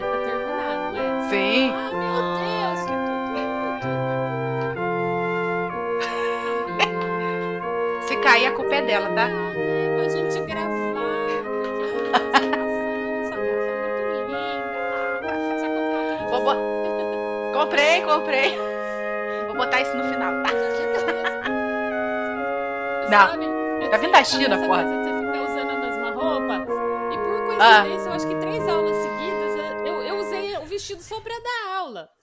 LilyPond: <<
  \new Staff \with { instrumentName = "trumpet" } { \time 4/4 \tempo 4 = 63 g''2 a''4 g''4~ | g''4 f''4 cis''4 c''4 | cis''4 dis''2 c''8 cis''8 | dis''2. f''4 |
g''4 gis''2~ gis''8 dis''8~ | dis''8 f''4 fis''4 gis''8 fis''8 f''8~ | f''8 dis''4 gis''8 fis''8 f''4 dis''8 | cis''2 c''2 | }
  \new Staff \with { instrumentName = "horn" } { \time 4/4 d''4 c''2~ c''8 d''8 | c''8 ais'8 a'4 ais'4 a'4 | ais'4. gis'8 g'4 dis'4 | gis'2 c''4 cis''8 c''8 |
ais'4 c''2.~ | c''8 cis''2 dis''4 cis''8~ | cis''8 ais'4 gis'2~ gis'8 | ais'2 gis'2 | }
  \new Staff \with { instrumentName = "trombone" } { \time 4/4 g'8 d'8 e'4 f'2 | e'4 f'2.~ | f'4 dis'4 ais4 gis8 ais8 | c'8 cis'8 dis'4 gis'2 |
dis'2.~ dis'8 gis'8~ | gis'4. ais'4 gis'4.~ | gis'8 fis'8 f'8 dis'4 cis'4 c'8 | f'4 dis'2. | }
  \new Staff \with { instrumentName = "tuba" } { \time 4/4 b4 c'4 f4 c'4 | c4 f4 ais4 f4 | ais8 gis8 g8 f8 dis4 gis4~ | gis8 ais8 c'4 gis4 cis'4 |
dis'4 gis2.~ | gis8 cis'8 c'8 ais4 c'4 cis'8~ | cis'8 dis'8 cis'8 c'4 cis'4 c'8 | ais8 gis8 g8 dis8 gis2 | }
>>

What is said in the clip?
Até terminar, não é? Sim. Ah, meu Deus! Ai, que tudo! Camila. Se cair, a culpa é dela, tá? Ah, né? Pra gente gravar, porque é muita distração. Essa gata é muito linda. Já comprou a Vou bo... Comprei, comprei. Vou botar isso no final, tá? Já chegou. Não. Sabe? Tá vindo da China, essa porra. coisa de você ficar usando a mesma roupa? E por coincidência, ah. eu acho que três aulas seguidas, eu, eu usei o vestido só pra dar aula.